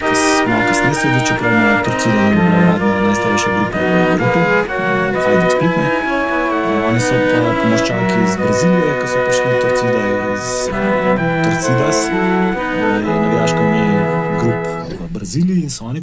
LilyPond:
<<
  \new Staff \with { instrumentName = "trumpet" } { \time 4/4 \tempo 4 = 129 dis''4 f''4 g''4 f''4 | dis''2 d''2 | dis''4 f''4 fis''4 dis''4 | gis''2 fis''2 |
e''2 dis''2~ | dis''2. e''4 | g''4 fis''2. | e''1 | }
  \new Staff \with { instrumentName = "saxophone" } { \time 4/4 ais'1~ | ais'4 a'4 ais'2 | fis'4 b'4 cis''4 b'4~ | b'4 cis''2 b'4~ |
b'4 ais'4 b'2~ | b'1~ | b'4 c''4 a'4 b'8 a'8 | gis'1 | }
  \new Staff \with { instrumentName = "cello" } { \time 4/4 g'4 f'4 dis'4 d'4 | dis'8 g'8 f'2. | dis'4 gis'4 fis'2 | e'2. dis'4 |
e'4 fis'2.~ | fis'2. b4 | e'2. dis'4 | b1 | }
  \new Staff \with { instrumentName = "cello" } { \time 4/4 dis'4 d'4 dis'4 ais4 | c'4 f4 ais2 | b4 ais8 gis8 ais4 b4 | e'8 dis'8 cis'8 b8 a4 b4 |
cis'4 fis4 b2~ | b2. g8 fis8 | e4 a4 fis4 b4 | e1 | }
>>